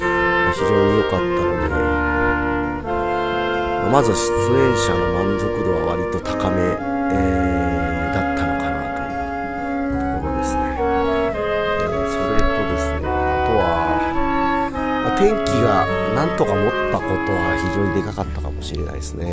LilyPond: <<
  \new Staff \with { instrumentName = "flute" } { \time 4/4 \tempo 4 = 106 c''2. ais'4~ | ais'4 f''2 d''4~ | d''2. dis''4 | f''1~ |
f''4. fis''8 gis''4 fis''8 e''8 | dis''4 e''2 fis''4 | gis''4 a''4 gis''8 fis''8 e''4 | dis''2 cis''2 | }
  \new Staff \with { instrumentName = "oboe" } { \time 4/4 a'4 ais'4. a'8 f'4~ | f'4 c''2 ais'4~ | ais'2. gis'4~ | gis'1~ |
gis'2. cis''4 | c''4 cis''2 b'4~ | b'4 cis''4 dis''4 cis''4~ | cis''4 c''4 gis'2 | }
  \new Staff \with { instrumentName = "clarinet" } { \time 4/4 f'4 g'4 f'8. dis'16 d'4~ | d'4 f'2.~ | f'2. dis'4 | cis'1~ |
cis'2 dis'4 cis'4 | gis'2 a'4 fis'4 | e'2 dis'4 gis'4 | a'4 gis'8 fis'8 e'2 | }
  \new Staff \with { instrumentName = "bassoon" } { \time 4/4 f4 dis4 f4 ais,4~ | ais,4 a2 ais4~ | ais2. c'4 | cis'2 cis2~ |
cis4 cis'4 c'4 ais4 | gis4 cis'2 dis'4 | e'8 dis'8 cis'4 c'4 cis'4 | fis4 gis4 cis2 | }
>>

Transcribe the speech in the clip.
まあ、非常に良かったので、まあまず出演者の満足度は割と高め、えーだったのかなというところですね、えーそれとですねあとは、まあ天気がなんとか持ったことは非常にでかかったかもしれないですね。